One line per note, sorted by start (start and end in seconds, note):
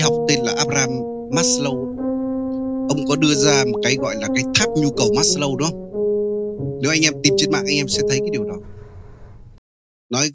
0.00 1.31 A#3
1.31 1.97 B3
1.97 3.29 C4
3.32 3.97 G#3
3.97 4.26 C#4
4.26 4.59 C4
4.59 4.92 A#3
4.96 5.27 G#3
5.27 5.92 F#3
5.92 6.58 G#3
6.58 7.24 C#3
7.24 7.90 G3
7.92 8.58 G#3